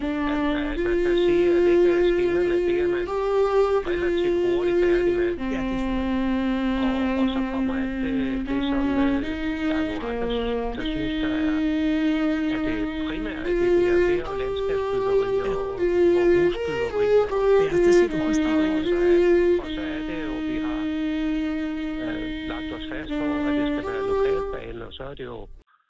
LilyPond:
\new Staff \with { instrumentName = "viola" } { \time 4/4 \tempo 4 = 78 d'4 f'2. | g'4 f'2 c'4~ | c'2. cis'4 | dis'4 ais4 dis'2~ |
dis'4. f'4 g'4.~ | g'8 f'4 ais'8 gis'8 g'8 f'8 dis'8~ | dis'8 f'4 dis'2~ dis'8~ | dis'2 d'4 g'4 | }